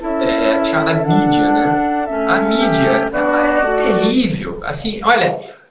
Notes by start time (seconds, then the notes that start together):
0.00 C#4 E4 A4 E5
1.03 D4 F#5
2.06 A3 C#4 E5
2.58 G4
3.10 B3 D4 F#4 D5
3.61 A3 F#4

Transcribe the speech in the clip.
é, chamada mídia, né? A mídia, ela é terrível. Assim, olha,